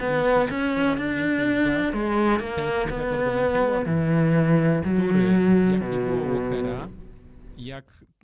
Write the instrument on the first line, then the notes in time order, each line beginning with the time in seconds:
cello
0.00 B3
0.49 C#4
0.97 D4
1.93 G#3
2.39 A#3
2.89 B3
3.85 E3
4.84 F#3
5.80 B2